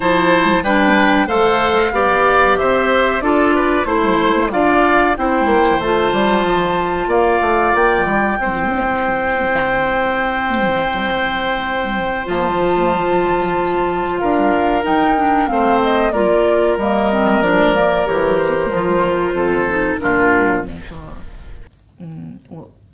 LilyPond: <<
  \new Staff \with { instrumentName = "flute" } { \time 4/4 \tempo 4 = 93 a''4 g''4 f''2 | e''4 d''4 c''4 f''4 | g''4 a''2 f''4 | g''1~ |
g''2. a''4~ | a''2 f''4 g''4 | f''8 dis''8 d''4 dis''4 d''4 | cis''8 c''2~ c''8 ais'4 | }
  \new Staff \with { instrumentName = "oboe" } { \time 4/4 c''4 b'4 c''4 d''4 | c''4 a'8 b'8 c''4 d''4 | c''2. d''4~ | d''4 c''2.~ |
c''1~ | c''2 ais'2 | c''4 ais'2.~ | ais'2 a'4 f'4 | }
  \new Staff \with { instrumentName = "clarinet" } { \time 4/4 e'4 d'4 a'4 g'4~ | g'4 f'4 e'4 f'4 | e'4 f'2.~ | f'4 e'2.~ |
e'2. f'4~ | f'2. dis'8 d'8 | c'4 f'4 ais8 c'8 d'8 ais8 | g'4 f'4. dis'8 d'4 | }
  \new Staff \with { instrumentName = "bassoon" } { \time 4/4 f4 g4 a4 b4 | c'4 d'4 a4 d'4 | c'8 ais8 a8 g8 f4 ais8 a8 | ais8 g8 c'2.~ |
c'2. f4~ | f2 d'4 dis'4 | a4 ais4 g4 f4 | e4 f4 f,4 ais,4 | }
>>